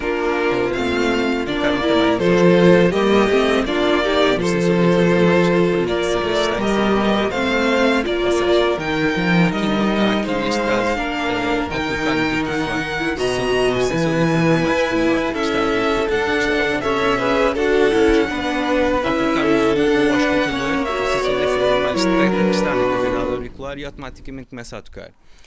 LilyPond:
<<
  \new Staff \with { instrumentName = "violin" } { \time 4/4 \tempo 4 = 82 ais'4 f''4 d''4 c''4 | dis''4 d''4 c''2 | d''4 dis''4 f''4 d''4 | g''4 dis''4 f''2 |
g''4 fis''4 ais''8. gis''4~ gis''16~ | gis''4 e''4 fis''4 e''4 | fis''2 e''4 fis''4~ | fis''8 e''8 d''4 cis''8 b'4. | }
  \new Staff \with { instrumentName = "violin" } { \time 4/4 f'2~ f'8 ais'8 a'4 | g'4 f'8 g'8 a'2 | ais'2 c''4 ais'4~ | ais'2 c''4 ais'4~ |
ais'2 dis''4 b'4~ | b'4 a'2 cis''8 b'8 | a'4 b'4. a'4 b'8 | cis''4. b'8 ais'4 fis'4 | }
  \new Staff \with { instrumentName = "viola" } { \time 4/4 d'4 c'4 d'8 e'8 f'4 | ais8 c'8 d'8 dis'8 f'2~ | f'4 g'4 c'4 f'4 | dis'2. d'4 |
dis'4.~ dis'16 e'16 fis'4 e'4~ | e'2 d'4 a'8 gis'8 | fis'8 e'8 d'4 e'4 d'4 | cis'8 fis'4. e'8 d'4. | }
  \new Staff \with { instrumentName = "cello" } { \time 4/4 ais4 a4 ais4 f4 | g8 a8 ais4 f2 | ais8 a8 g4 a4 ais4 | dis8 f8 g4 gis4 ais4 |
dis2 b,4 e4 | e'4 cis'4 d'4 cis'4 | d'8 cis'8 b4 cis'4 d'4 | ais4 b4 fis4 b,4 | }
>>